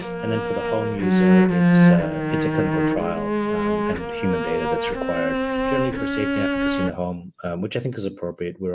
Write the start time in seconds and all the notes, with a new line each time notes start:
0.00 A#3
1.01 F#3
1.49 F3
2.01 D#3
2.98 G#3
3.96 A#3
4.94 C4
5.95 C#4